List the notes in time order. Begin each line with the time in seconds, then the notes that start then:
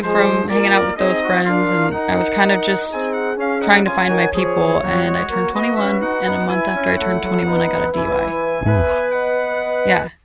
0.00 F3 G#3 G#4 C5
0.48 A#3 F4 D5
0.72 A#4
0.96 C4 D#4 G#4 D#5
1.23 F#4
1.44 D4 F4 A#4 F5
1.91 D#4 F#5
2.90 C4 G#4 G#5
3.13 F#5
3.36 C#4 F5
3.61 D#4 F#5
3.85 C#3 F4 C#5 G#5
4.08 D#3 F#4
4.33 F3 G#4 C#5
4.82 F#3 F#4
5.04 G#3
5.29 A#3 A#4
5.52 B3 B4 D#5
5.76 C#4 E5
6.00 D#4 F#5
6.24 B3 D#4
6.48 E4 G#5
6.73 C#4 C#5
6.97 A3 F#5
7.22 F#3 A4
7.45 B3 D#4 B4
7.92 E3 E4 G#5
8.62 B3 B4 E5
9.11 D#5 F#5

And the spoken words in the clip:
from hanging out with those friends, and I was kind of just trying to find my people. And I turned 21, and a month after I turned 21, I got a DUI. Ooh. Yeah,